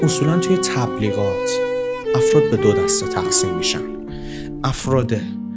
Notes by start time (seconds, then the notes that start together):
0.00 F#4
1.05 B4
2.04 A4
2.56 G4
3.00 F#4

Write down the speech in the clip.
اصولا توی تبلیغات افراد به دو دسته تقسیم میشن. افراد